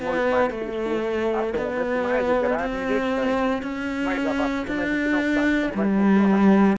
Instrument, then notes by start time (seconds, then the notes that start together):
cello
0.00 B3
0.50 A3
1.57 B3
2.59 C4
3.62 C#4
4.67 D4
5.74 G3